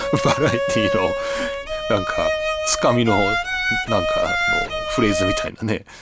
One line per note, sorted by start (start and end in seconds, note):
0.00 1.66 C#5
1.66 3.01 D#5
3.05 3.44 F5
3.44 3.86 F#5
3.87 4.25 D#5
4.25 4.66 F5
4.69 5.48 D#5